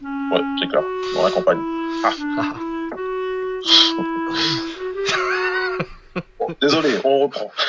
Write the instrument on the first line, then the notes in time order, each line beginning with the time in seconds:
clarinet
0.00 C#4
0.73 F#4
1.48 E4
2.16 D4
2.55 E4
2.93 F#4
3.64 E4
4.75 F#4
4.94 G4
5.11 F#4